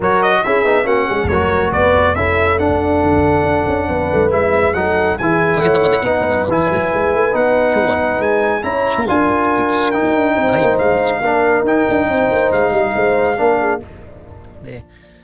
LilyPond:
<<
  \new Staff \with { instrumentName = "trumpet" } { \time 4/4 \tempo 4 = 139 cis''8 dis''8 e''4 fis''4 cis''4 | d''4 e''4 fis''2~ | fis''2 e''4 fis''4 | gis''4 fis''2 gis''4~ |
gis''4 fis''2 gis''4 | ais''4 gis''2 g''4~ | g''4 f''2 g''4~ | g''4 f''2. | }
  \new Staff \with { instrumentName = "horn" } { \time 4/4 ais'4 gis'4 fis'8 gis'8 ais'4 | b'4 a'2.~ | a'4 b'2 a'4 | gis'4 cis''4 b'2~ |
b'1 | cis''4 ais'2. | c''2 ais'2 | c''4. dis''8 c''4 ais'8 gis'8 | }
  \new Staff \with { instrumentName = "trombone" } { \time 4/4 fis'4 e'8 dis'8 cis'4 fis'4~ | fis'4 e'4 d'2~ | d'2 e'4 dis'4 | e'2 dis'4 e'4~ |
e'4 dis'2. | e'4 f'2 dis'4~ | dis'2 d'4 dis'4~ | dis'2. d'4 | }
  \new Staff \with { instrumentName = "tuba" } { \time 4/4 fis4 cis'8 b8 ais8 gis8 fis4 | b4 cis'4 d'4 d4 | d'8 cis'8 b8 a8 gis4 fis4 | e4 a4 b4 e8 fis8 |
gis8 a8 b2 gis4 | cis'4 d'2 dis'8 d'8 | c'8 ais8 gis4 ais4 dis'8 d'8 | c'8 ais8 gis8 g8 gis4 ais4 | }
>>